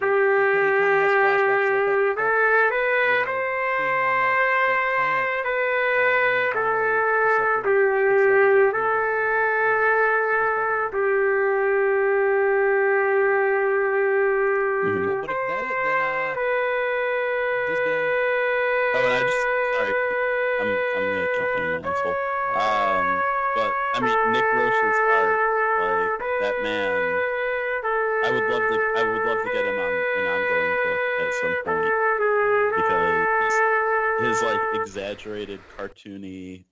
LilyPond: \new Staff \with { instrumentName = "trumpet" } { \time 4/4 \tempo 4 = 55 g'2 a'8 b'8 c''4~ | c''4 b'4 a'4 g'4 | a'2 g'2~ | g'2 c''4 b'4~ |
b'1 | cis''2 a'2 | b'4. a'4. b'4~ | b'4 a'8 gis'8 a'2 | }